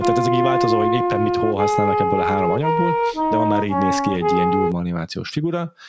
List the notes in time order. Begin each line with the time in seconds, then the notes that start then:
0.00 F4
1.55 G#4
2.61 A#4
3.13 D#4
3.65 C#4
4.20 G#4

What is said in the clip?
Tehát ez egy változó, hogy éppen mit hol használnak ebből a három anyagból, de ma már így néz ki egy ilyen gyúlma animációs figura.